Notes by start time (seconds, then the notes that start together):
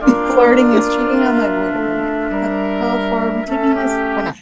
0.00 A#3 D4 F4 D5
1.17 E5
1.72 A3
2.29 G3 A#4
3.46 A3 C#4 A4
3.75 G4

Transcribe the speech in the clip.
flirting is cheating. I'm like, wait a minute. How, how far are we taking this? Why not?